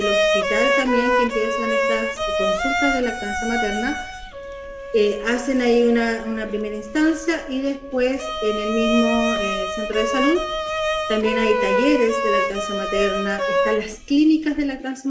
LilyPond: \new Staff \with { instrumentName = "violin" } { \time 4/4 \tempo 4 = 139 dis''4 cis''4 b'4 cis''4~ | cis''4 dis''4 f''4 fis''4~ | fis''2 cis''2~ | cis''1~ |
cis''2. dis''4~ | dis''2. cis''4 | dis''2 b'2 | cis''4 dis''2 cis''4 | }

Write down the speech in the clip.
el hospital también, que empiezan estas consultas de lactancia materna, eh, hacen ahí una, una, primera instancia y después en el mismo centro de salud también hay talleres de lactancia materna, están las clínicas de lactancia